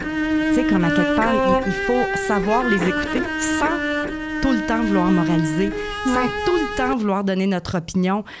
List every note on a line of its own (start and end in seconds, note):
0.03 0.81 D#4
0.81 1.21 D4
1.24 1.62 C4
1.62 2.44 G4
2.44 2.61 G#4
2.61 2.81 F4
2.87 3.06 D4
3.06 3.17 D#4
3.18 3.24 F4
3.24 3.65 D#4
3.67 4.07 D4
4.08 5.71 D#4
5.71 6.93 G#4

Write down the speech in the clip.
tu sais, comme à quelque part, il, il faut savoir les écouter sans tout le temps vouloir moraliser, sans tout le temps vouloir donner notre opinion.